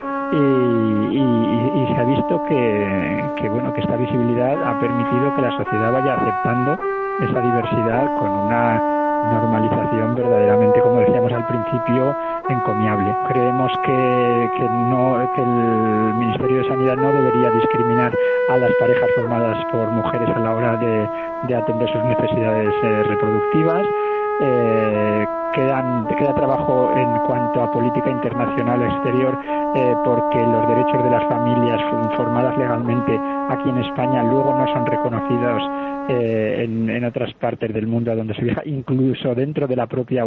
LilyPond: \new Staff \with { instrumentName = "trombone" } { \time 4/4 \tempo 4 = 53 cis'4 d'2. | cis'4 fis'4 g'8 fis'16 e'16 d'4~ | d'4 b4 e'4 fis'4~ | fis'2~ fis'8 g'8 a'4 |
b'4 e'2 dis'4 | gis'2 e'4 d'4~ | d'4 cis'4 d'2~ | d'4 cis'4 d'4 cis'4 | }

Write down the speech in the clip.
y, se ha visto que, bueno que esta visibilidad ha permitido que la sociedad vaya aceptando esa diversidad con una normalización verdaderamente, como decíamos al principio, encomiable. Creemos que, que, no, que el Ministerio de Sanidad no debería discriminar a las parejas formadas por mujeres a la hora de, atender sus necesidades eh, reproductivas. Eh, quedan, queda trabajo en cuanto a política internacional exterior eh, porque los derechos de las familias formadas legalmente aquí en España luego no son reconocidos eh, en, otras partes del mundo a donde se viaja, incluso dentro de la propia